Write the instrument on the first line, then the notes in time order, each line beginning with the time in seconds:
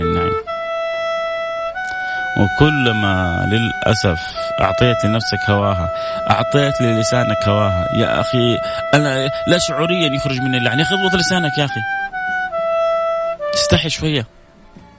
clarinet
0.00 A4
0.46 E5
1.73 F#5
4.34 E5
5.19 F#5
5.60 E5
10.35 F#5
11.66 G5
12.11 F#5
12.50 E5
13.38 D5